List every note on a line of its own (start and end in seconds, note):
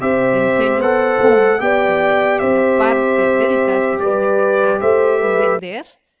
0.00 0.78 C4
0.00 0.80 G4
0.00 1.60 C5
0.00 0.80 E5
0.78 1.18 B3
0.78 1.59 A4
0.78 1.60 F#5
1.19 1.59 A3
1.59 2.40 B3
1.59 5.59 G4
1.59 2.41 D5
1.59 2.39 G5
2.39 3.99 C4
2.39 4.00 C5
2.39 3.99 E5
3.99 4.79 G3
3.99 4.79 B4
3.99 4.79 D5
4.79 5.59 A3
4.79 5.19 C5
4.79 5.59 E5
5.20 5.59 B4